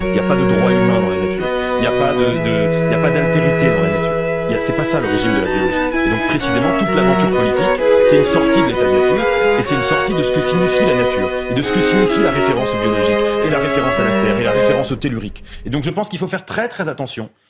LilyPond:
<<
  \new Staff \with { instrumentName = "violin" } { \time 4/4 \tempo 4 = 129 cis''2. dis''4~ | dis''4 e''2.~ | e''2~ e''8. fis''4 a''16~ | a''8. gis''4 fis''8 e''4. dis''16~ |
dis''16 cis''8 b'4 cis''4 dis''4 f''16~ | f''8. fis''4 dis''2~ dis''16~ | dis''4 fis''4 e''4 dis''4~ | dis''4 e''2 dis''4 | }
  \new Staff \with { instrumentName = "violin" } { \time 4/4 ais'2. b'4~ | b'1~ | b'1~ | b'4.~ b'16 cis''4 ais'4 b'16~ |
b'16 ais'8 gis'4. ais'8 b'4~ b'16~ | b'8. cis''4 b'2~ b'16~ | b'4 gis'4. ais'8 c''4~ | c''4 cis''2 c''4 | }
  \new Staff \with { instrumentName = "viola" } { \time 4/4 fis'1~ | fis'4 gis'2.~ | gis'2~ gis'8. fis'8 e'8 fis'16~ | fis'16 dis'8 e'8 dis'8 cis'4 fis'4~ fis'16~ |
fis'8. gis'8 fis'8 e'4 fis'4 gis'16~ | gis'8. fis'2.~ fis'16~ | fis'4 dis'4 e'8 fis'8 gis'4~ | gis'2 ais'4 gis'4 | }
  \new Staff \with { instrumentName = "cello" } { \time 4/4 fis2. b4 | b,4 e2.~ | e4.~ e16 e'4 dis'8 cis'8 dis'16~ | dis'16 b8 e'4 ais4 fis4 b16~ |
b8. e'8 dis'8 cis'4 b4 ais16~ | ais16 gis8 ais4 b2~ b16~ | b4 c'4 cis'4 gis4~ | gis4 cis'4 g4 gis4 | }
>>